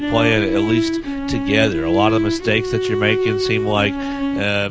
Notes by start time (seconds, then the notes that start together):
0.00 D4
0.34 E4
1.04 C#4
1.71 E4
2.39 F#4
3.75 C#4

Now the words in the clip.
playing at least together. A lot of the mistakes that you're making seem like uh,